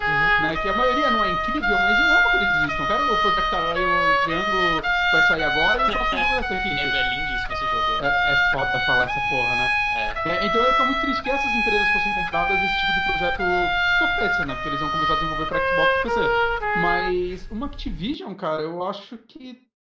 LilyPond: \new Staff \with { instrumentName = "oboe" } { \time 4/4 \tempo 4 = 112 gis'4 dis''2 f''4~ | f''4 dis''2 cis''4 | dis''4 f''4 fis''8. e''16 dis''8 gis''8 | fis''2 dis''4 f''4 |
fis''4 gis''2 e''4~ | e''4 gis''2 g''4~ | g''4 f''2 dis''4~ | dis''4 c''4 ais'4 gis'4 | }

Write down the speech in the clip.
Uhum. né? Que a maioria não é incrível, mas eu amo que eles existam. Quero o Project Array, o Triângulo vai sair agora e o próximo jogo dessa equipe. É, é lindíssimo esse jogo. É, é foda falar essa porra, né? É. É, então eu ia ficar muito triste que essas empresas fossem compradas, esse tipo de projeto sofresse, né? Porque eles iam começar a desenvolver para Xbox e PC. Mas uma Activision, cara, eu acho que